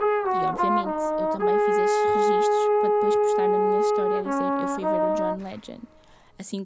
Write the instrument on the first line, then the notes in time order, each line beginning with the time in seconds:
trombone
0.00 G#4
0.25 F#4
0.57 F4
0.84 D#4
1.39 G#4
4.24 C#4
4.81 D#4